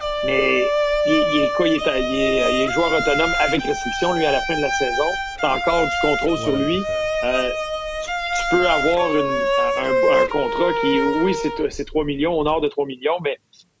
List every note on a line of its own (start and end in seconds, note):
0.00 1.78 D5
1.78 2.67 D#5
2.67 3.57 F5
3.58 5.37 G5
5.38 6.27 F5
6.28 8.06 D#5
8.06 8.96 F5
8.97 9.83 C#5
9.83 10.28 C5
10.29 11.63 A#4